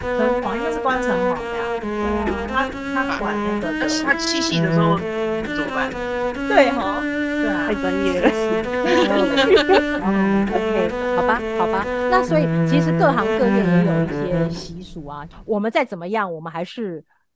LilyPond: \new Staff \with { instrumentName = "cello" } { \time 4/4 \tempo 4 = 132 b4 ais4 b4 ais4 | gis4 ais8 c'8 cis'4 gis4 | dis'4 e'4 e4 a4 | d'8 c'8 b4 cis'4 d'4~ |
d'4 cis'4 a4 b4 | cis'4 d'4 g4 a4 | b4 a4 b4 e4~ | e4 a8 g8 f8 e8 d8 e8 | }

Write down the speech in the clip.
城隍应该是关城隍吧？对啊，他他啊管那个的，那他七夕的时候怎么办？对哈，对啊，太专业了。哦 哦，OK，好吧，好吧，那所以其实各行各业也有一些习俗啊。我们再怎么样，我们还是